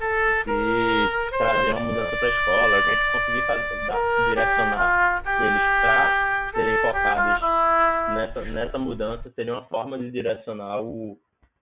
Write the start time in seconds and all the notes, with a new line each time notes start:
0.00 A4
0.47 A#4
1.31 C5
1.75 D5
3.92 A#4
4.35 G4
4.76 F4
5.25 G4
6.53 A4
6.93 G4
7.16 F4
7.40 E4